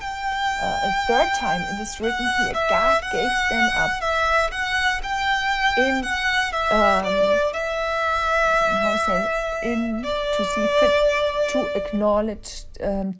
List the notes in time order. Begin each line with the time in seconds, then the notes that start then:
0.00 G5
2.02 F#5
2.53 E5
3.02 F#5
4.00 E5
4.50 F#5
5.03 G5
6.02 F#5
6.52 E5
7.03 D5
7.52 E5
10.02 D5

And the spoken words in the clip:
Uh, a third time it is written here God gave them up in, um, how say, in to see fit to acknowledge, um,